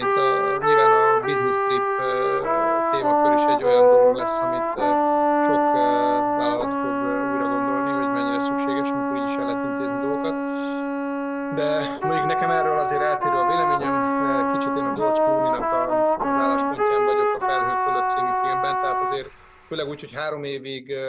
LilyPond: \new Staff \with { instrumentName = "trombone" } { \time 4/4 \tempo 4 = 100 g'4 a'4 g'2 | e'4 d'4 b4 e'4 | d'2. cis'4~ | cis'1~ |
cis'1 | fis'2 f'4 cis'4~ | cis'4 dis'4 e'8 dis'8 cis'4 | gis'4 fis'2. | }